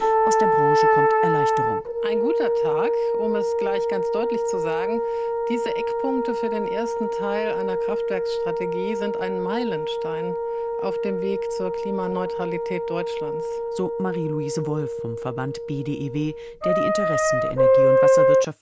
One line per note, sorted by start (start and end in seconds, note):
0.00 1.84 A4
1.85 16.61 A#4
16.61 17.53 D#5
17.56 18.44 C5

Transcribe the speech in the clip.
Aus der Branche kommt Erleichterung. Ein guter Tag, um es gleich ganz deutlich zu sagen. Diese Eckpunkte für den ersten Teil einer Kraftwerksstrategie sind ein Meilenstein auf dem Weg zur Klimaneutralität Deutschlands. So Marie-Louise Wolf vom Verband BDEW, der die Interessen der Energie- und Wasserwirtschaft